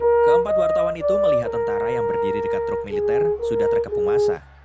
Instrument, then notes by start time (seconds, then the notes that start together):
horn
0.00 A#4
0.46 D#5
1.00 D5
1.44 A#4
2.89 G#4
3.39 A#4
3.88 G#4